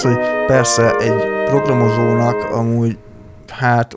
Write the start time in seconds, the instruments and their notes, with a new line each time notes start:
0.00 tuba B3, trombone D#4, horn F#4, trumpet D#5
0.28 horn G#4
0.52 tuba A#3, trombone F4, horn A#4, trumpet D5
0.82 tuba G#3
1.04 tuba G3, trombone D#4, trumpet D#5
1.55 tuba G#3, horn G#4, trumpet C5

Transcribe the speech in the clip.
hogy persze egy programozónak amúgy hát